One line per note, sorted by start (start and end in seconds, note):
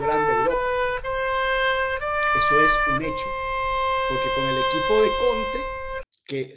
0.00 0.49 A4
0.49 0.99 B4
1.03 2.00 C5
2.00 3.00 D5
3.02 6.02 C5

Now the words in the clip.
grande Europa. Eso es un hecho porque con el equipo de Conte, que